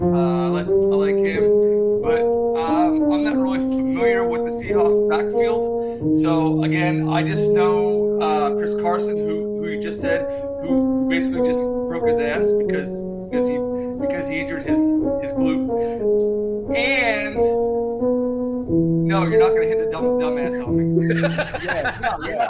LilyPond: \new Staff \with { instrumentName = "tuba" } { \time 4/4 \tempo 4 = 90 f4 g4 gis4 ais4 | dis'8 d'8 c'4 ais4 gis4 | ais4 dis2 gis4~ | gis2. cis'4 |
c'4 b4 ais8 gis8 fis4 | b4 cis'4 dis'8 cis'8 c'8 ais8 | gis4 cis'4 ais4 b4 | e4 a4 b4 e4 | }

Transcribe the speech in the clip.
Uh, I like I like him, but um, I'm not really familiar with the Seahawks backfield. So again, I just know uh, Chris Carson, who who you just said, who who basically just broke his ass because because he because he injured his his glute, and no, you're not going to hit the dumb dumbass on me. Yes, No, you're yes.